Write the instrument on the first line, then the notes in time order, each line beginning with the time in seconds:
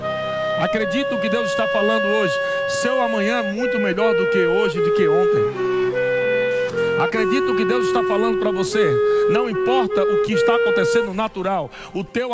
clarinet
0.00 D#5
0.78 C#5
3.56 B4
3.97 A#4
4.74 G#4
5.53 F#4
5.91 B4
6.72 A#4
7.13 F#4
8.69 G#4
9.50 F#4
9.87 G#4
10.30 A#4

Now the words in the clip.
Acredite no que Deus está falando hoje. Seu amanhã é muito melhor do que hoje, do que ontem. Acredita o que Deus está falando para você. Não importa o que está acontecendo natural, o teu